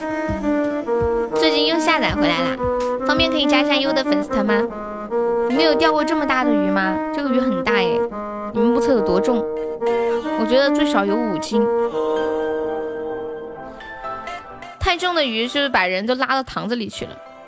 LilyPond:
\new Staff \with { instrumentName = "bassoon" } { \time 4/4 \tempo 4 = 141 dis'4 d'4 ais4 dis4 | dis'4 d'8 c'8 b4 c'4 | d'4 dis'8 d'8 c'8 ais8 gis4 | ais4 dis4 dis'4 d'4 |
dis'4 c'4 ais4 gis4 | ais4 dis2 ais4 | dis'4 d'4 dis'4 ais4 | dis1 | }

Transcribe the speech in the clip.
最近又下载回来啦，方便可以加一下优的粉丝团吗？你们有钓过这么大的鱼吗？这个鱼很大耶，你们目测有多重？我觉得最少有五斤。太重的鱼是不是把人都拉到塘子里去了？